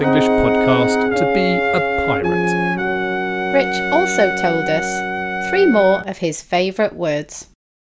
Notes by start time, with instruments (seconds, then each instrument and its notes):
0.00 tuba C4, trombone D#4, horn G#4, trumpet F#5
1.09 trombone C#4, tuba C#4, trumpet F5
2.21 tuba F3, trumpet G#5
2.75 tuba F#3, horn A#4, trumpet F#5